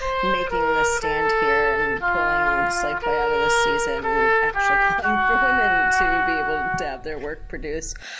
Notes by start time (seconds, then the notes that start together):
0.00 C5
0.50 A#4
1.01 A4
2.00 F4
3.02 A#4
4.02 A4
4.54 G4
5.01 F#4